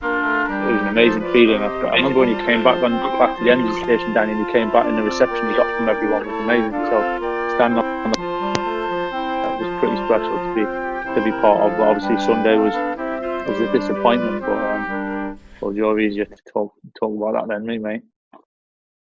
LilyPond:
<<
  \new Staff \with { instrumentName = "flute" } { \time 4/4 \tempo 4 = 125 ais'2 c''8 d''8 dis''4 | a''2 g''4 a''4~ | a''2. g''4~ | g''4 a''8 g''8 f''4 g''4~ |
g''4 a''2 g''4 | a''2 g''2 | f''4 g''4 f''4 e''4 | d''2 c''4 ais'4 | }
  \new Staff \with { instrumentName = "oboe" } { \time 4/4 f'4 g'4 a'8 b'8 c''4~ | c''1~ | c''2 d''2~ | d''4 cis''4 a'4 d''4 |
c''1~ | c''2~ c''8 g'8 c''8 ais'8 | a'4 b'4 a'4 g'8 c''8~ | c''4 b'4 g'2 | }
  \new Staff \with { instrumentName = "clarinet" } { \time 4/4 d'4. dis'4 f'8 g'4 | f'2~ f'8 e'8 f'4~ | f'1 | e'8 d'8 e'4 f'2 |
e'4 f'2 e'4 | f'2. e'4~ | e'8 d'4. c'8 d'8 e'8 f'8 | g'8 d'8 g'8 f'8 dis'4 d'4 | }
  \new Staff \with { instrumentName = "bassoon" } { \time 4/4 ais8 a8 g4 f4 c4 | f8 g8 a8 f8 c'4 f4~ | f4 f'8 e'8 d'8 c'8 ais4~ | ais4 a4 d'8 c'8 ais4 |
c'4 f8 g8 a8 f8 c'4 | f8 g8 a8 f8 c'4 c4 | f4 g4 a8 b8 c'4 | g2 c'4 g4 | }
>>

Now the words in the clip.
it was an amazing feeling. After I remember when you came back on back to the engine station, Danny, and you came back and the reception you got from everyone was amazing. So standing on the was pretty special to be to be part of. But obviously Sunday was was a disappointment. But um, suppose you're easier to talk talk about that than me, mate.